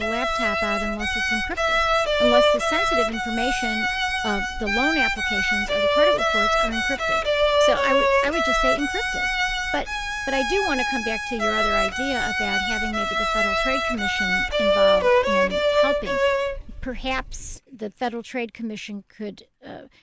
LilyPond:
\new Staff \with { instrumentName = "violin" } { \time 4/4 \tempo 4 = 116 e''2 fis''4 e''4 | d''4 e''4 fis''2~ | fis''4 g''4 fis''4 d''4 | e''4 fis''8 e''8 d''4 cis''4 |
e''4 fis''2 gis''4~ | gis''2 e''4 fis''4~ | fis''4 e''2 fis''4 | d''4 b'8 cis''8 d''4 cis''4 | }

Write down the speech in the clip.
a laptop out unless it's encrypted, unless the sensitive information of the loan applications or the credit reports are encrypted. So I would I would just say encrypted, but. But I do want to come back to your other idea about having maybe the Federal Trade Commission involved in helping. Perhaps the Federal Trade Commission could uh,